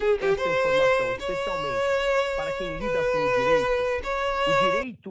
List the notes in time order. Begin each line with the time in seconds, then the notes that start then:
0.00 G#4
0.21 G4
0.37 C5
1.19 C#5
2.80 B4
4.03 C#5